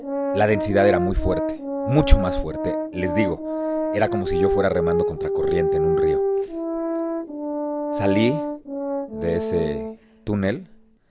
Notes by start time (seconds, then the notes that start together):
0.00 C#4
0.46 D#4
0.68 F4
1.14 D#4
1.56 C#4
2.46 D#4
2.92 D4
3.35 D#4
4.02 F4
4.22 G4
4.68 G#4
5.16 G4
6.48 E4
7.27 D4
8.65 C#4
9.08 A3